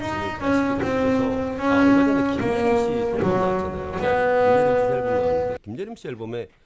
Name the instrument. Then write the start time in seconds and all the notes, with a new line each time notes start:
double bass
0.00 D#4
0.40 C#4
0.82 C4
1.58 C#4
2.39 A#3
3.22 F#3
3.99 B3